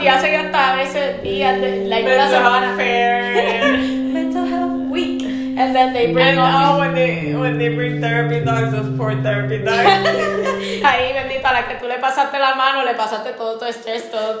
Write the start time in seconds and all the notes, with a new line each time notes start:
0.00 F#3
1.23 G3
3.61 C4
6.02 E3
7.19 D3
8.42 C3
9.60 G3